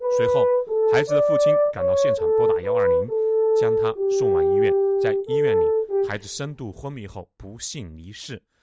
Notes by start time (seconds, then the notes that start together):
0.00 B4
0.67 A4
1.07 D5
1.76 C#5
2.18 A4
2.63 B4
3.08 A4
3.95 G4
5.27 A4
5.88 G4